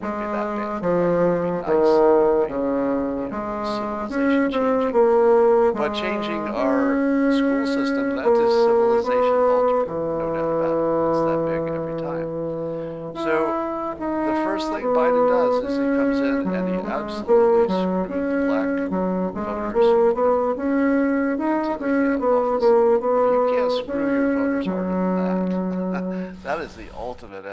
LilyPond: \new Staff \with { instrumentName = "bassoon" } { \time 4/4 \tempo 4 = 73 gis4 f4 dis4 cis4 | gis4 cis'8 c'8 ais4 gis4 | cis'2 ais4 b4 | e1 |
e'4 dis'4 b4 cis'4 | fis8 gis8 ais8 fis8 cis'4 fis8 gis8 | ais8 b8 cis'4 dis'8 cis'8 b8 ais8 | b4 cis'4 fis2 | }